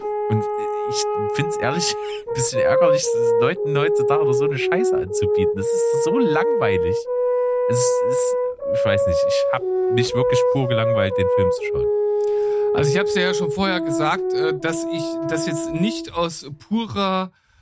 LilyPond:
\new Staff \with { instrumentName = "horn" } { \time 4/4 \tempo 4 = 119 gis'1~ | gis'8 ais'8 c''4 ais'4 gis'4~ | gis'4 fis'4 gis'4 ais'4~ | ais'2 b'2~ |
b'4 cis''2 fis'4 | b'4 cis''4 b'4 gis'4~ | gis'2. e'4 | fis'4 e'2. | }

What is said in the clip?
Und ich finde es ehrlich ein bisschen ärgerlich, Leuten heutzutage so eine Scheiße anzubieten. Das ist so langweilig. Es ist, ich weiß nicht, ich habe mich wirklich pur gelangweilt, den Film zu schauen. Also ich habe es ja schon vorher gesagt, äh, dass ich das jetzt nicht aus purer